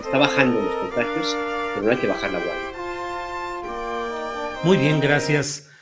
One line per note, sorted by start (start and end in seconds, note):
0.00 0.91 C4
0.00 0.91 A4
0.00 0.46 C5
0.00 0.90 D#5
0.46 0.91 A#4
0.90 1.85 D4
0.90 1.82 A#4
0.90 1.81 D5
0.90 1.81 F5
1.81 2.73 E4
1.81 2.75 G4
1.81 3.62 C5
1.81 2.72 G5
2.73 3.64 F4
2.73 4.09 F4
2.73 3.62 A5
3.62 4.55 A#3
3.62 4.55 D5
3.62 5.44 G5
4.09 4.32 D#4
4.33 4.52 D4
4.52 5.45 C4
4.52 5.43 D#4
4.52 4.98 C5
4.98 5.43 A#4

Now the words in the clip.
Está bajando los contagios, pero no hay que bajar la guardia. Muy bien, gracias.